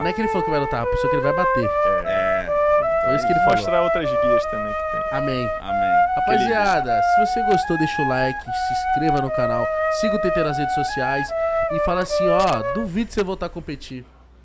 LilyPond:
\new Staff \with { instrumentName = "flute" } { \time 4/4 \tempo 4 = 149 a'2 b'4 c''4 | d''4 e''4 d''4 e''4 | f''4 e''4 d''4 dis''4~ | dis''2 f''4 fis''4 |
gis''8 fis''8 f''4 fis''4 gis''4~ | gis''4 fis''2 dis''4~ | dis''2 fis''4 gis''4 | e''4 d''8 cis''8 d''4 cis''4 | }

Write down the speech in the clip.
Não é que ele falou que vai lutar, a pessoa que ele vai bater. É. Foi isso que ele E falou. mostrar outras guias também que tem. Amém. Amém. Rapaziada, se você gostou, deixa o like, se inscreva no canal, siga o TT nas redes sociais e fala assim, ó, duvido você voltar a competir.